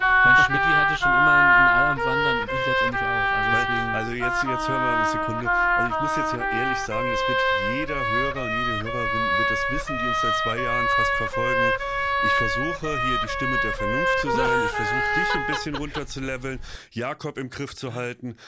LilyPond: \new Staff \with { instrumentName = "oboe" } { \time 4/4 \tempo 4 = 122 fis'4 g'4 f'2 | ais'4 c''4 g'2~ | g'8 f'8 dis'2 f'4 | dis'4 g'4 c''2 |
cis''4 dis''4 cis''2 | dis''4. cis''4. c''4 | cis''2 dis''4 cis''4 | c''4 ais'4 gis'2 | }